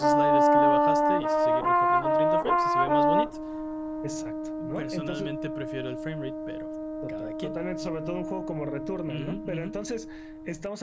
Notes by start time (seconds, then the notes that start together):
0.00 D4
1.21 D#4
1.64 F4
2.03 D#4
2.48 F4
2.87 D4
3.25 D#4